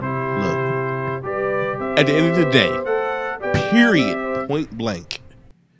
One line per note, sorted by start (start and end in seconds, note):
0.00 1.22 C3
0.00 1.22 E4
0.00 1.23 G4
0.00 1.23 C5
1.22 1.78 G3
1.22 2.84 G4
1.22 1.78 B4
1.22 1.79 D5
1.78 2.33 C4
1.78 3.39 C5
1.78 2.84 E5
2.34 2.85 B3
2.84 3.39 A3
2.84 3.39 A4
2.84 3.38 F#5
3.39 3.65 B3
3.39 4.48 G4
3.39 4.20 D5
3.39 3.95 G5
3.65 3.92 G3
3.93 4.47 C4
3.93 4.51 E5
4.21 4.48 C5